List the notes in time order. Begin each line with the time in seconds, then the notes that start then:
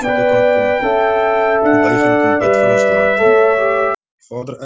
0.00 B3 D5 G5
0.07 B4
0.81 C#4 A4 E5
1.62 D4 F#5
1.99 D5
2.39 G3 B4 E5
3.17 A3 A4 C#5
3.57 G4